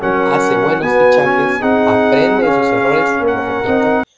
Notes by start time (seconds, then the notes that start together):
0.00 F#3 C#4 A#4 F#5
0.80 B3 F#4 G#5
1.24 C#4
1.59 C4 D#4 G#4 F#5
2.42 C#4 F5
3.20 A#3 A#4
3.27 F#5
3.65 C4 D#4